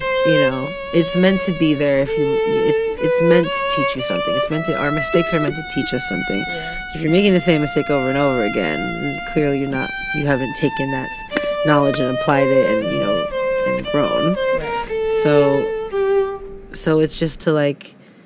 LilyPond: \new Staff \with { instrumentName = "violin" } { \time 4/4 \tempo 4 = 117 c''4 cis''2. | a'4.~ a'16 b'4 cis''4 d''16~ | d''8. e''2 fis''4~ fis''16~ | fis''4.~ fis''16 f''2~ f''16~ |
f''2. g''4 | a''2 d''4 dis''4 | c''4 d''4 c''4 d''4 | c''8 ais'8 a'2 g'4 | }